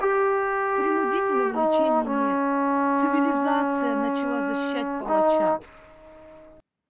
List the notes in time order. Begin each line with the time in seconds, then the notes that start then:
0.00 G4
1.54 D#4
2.05 C#4
5.08 D#4